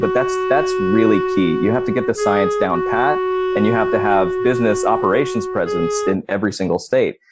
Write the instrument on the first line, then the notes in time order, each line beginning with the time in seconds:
clarinet
0.00 F#4
2.14 G#4
2.69 F#4
5.62 G#4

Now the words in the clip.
but that's, that's really key. You have to get the science down pat and you have to have business operations presence in every single state.